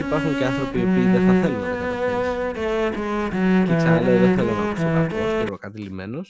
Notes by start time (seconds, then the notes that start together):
0.00 C#4
0.75 F#3
1.46 B3
2.55 A3
2.95 G#3
3.32 F#3
3.68 E3
4.01 F#3
4.40 G#3
4.77 E3
5.11 A3